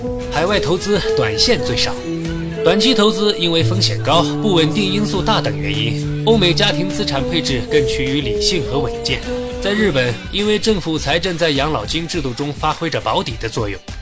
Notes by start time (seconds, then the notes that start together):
0.00 B3
0.51 G#3
1.02 A3
1.55 B3
2.03 E3
2.54 A3
3.59 A2
4.11 D3
6.68 D4
7.17 B3
7.67 A3
8.21 G#3
8.73 A#3
9.25 B3
9.75 F#3